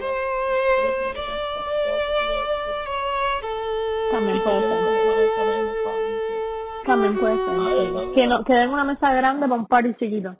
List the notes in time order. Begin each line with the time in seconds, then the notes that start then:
0.00 C5
1.15 D5
2.85 C#5
3.42 A4
6.85 G4
7.14 F#4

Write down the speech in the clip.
mesa y después no llegan para ir a otro lugar y que, También puede ser. como una mesa menos para alguien que... También puede ser. Ah, sí. no, no, Que, no. que den una mesa grande para un party chiquito.